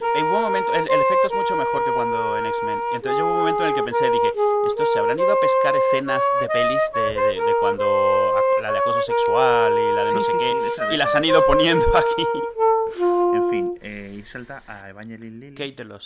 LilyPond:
\new Staff \with { instrumentName = "saxophone" } { \time 4/4 \tempo 4 = 139 ais'2 c''4 ais'4~ | ais'2. gis'4~ | gis'4 ais'4 gis'4 ais'4 | c''2 cis''4 dis''4 |
cis''8 c''8 ais'4 c''2 | cis''4 ais'2.~ | ais'4 dis''8 d''8 c''4 ais'4~ | ais'4 a'4 f'2 | }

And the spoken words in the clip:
Y hubo un momento, el, el efecto es mucho mejor que cuando en X-Men. Entonces yo hubo un momento en el que pensé, dije, estos se habrán ido a pescar escenas de pelis de, de- de cuando la de acoso sexual y la de no Sí, sé sí, qué, sí, de esas, de y las han ido poniendo aquí. En fin, eh, y salta a Evangeline Lilly, Kate Lost.